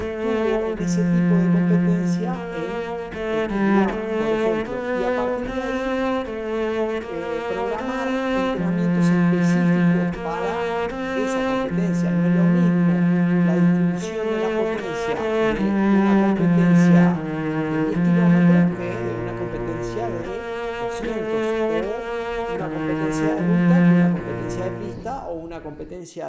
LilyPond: \new Staff \with { instrumentName = "cello" } { \time 4/4 \tempo 4 = 77 a4 f2 ais4 | a8 g8 a4 b4 c'4 | a4 ais4 c'4 f4~ | f4 ais4 c'4 f4~ |
f2 a4 ais8 a8 | g4 f4 dis4 f4 | ais,2 ais4 a4 | ais4 dis4 f4 ais,4 | }